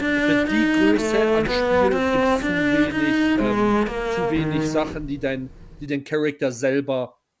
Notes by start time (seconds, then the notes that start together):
0.00 D4
0.46 D#4
0.96 A3
1.46 B3
1.92 C4
2.41 D4
2.91 D#4
3.39 G#3
3.87 A#3
4.37 D#3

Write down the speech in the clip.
Für die Größe an Spiel gibt es zu wenig, ähm, zu wenig Sachen, die dein, die den Charakter selber